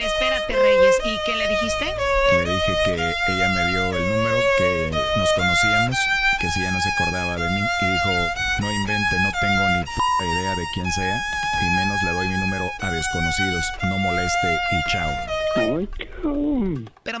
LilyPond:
\new Staff \with { instrumentName = "violin" } { \time 4/4 \tempo 4 = 122 dis''4 c''4 dis''2 | cis''4 dis''4 f''2 | cis''2 dis''4 f''4 | g''4 gis''2 f''4~ |
f''4 fis''8 ais''8 gis''4 f''4 | ais''2 gis''2~ | gis''2 fis''2 | f''2. dis''4 | }